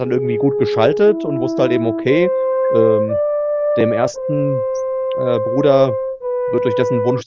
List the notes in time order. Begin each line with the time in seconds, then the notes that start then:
0.00 G#4
1.03 E4
2.06 C5
3.08 D5
4.14 C5
6.20 B4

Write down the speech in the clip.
dann irgendwie gut geschaltet und wusste halt eben, okay, ähm, dem ersten äh, Bruder wird durch dessen Wunsch